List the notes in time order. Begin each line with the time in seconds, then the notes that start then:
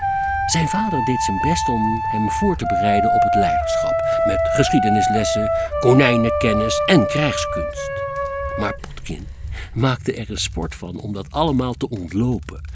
0.00 G5
0.50 A5
2.61 F5
3.61 E5
4.64 F#5
5.15 E5
5.70 D5
7.74 C#5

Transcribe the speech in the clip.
Zijn vader deed zijn best om hem voor te bereiden op het leiderschap, met geschiedenislessen, konijnenkennis en krijgskunst. Maar Potkin maakte er een sport van om dat allemaal te ontlopen.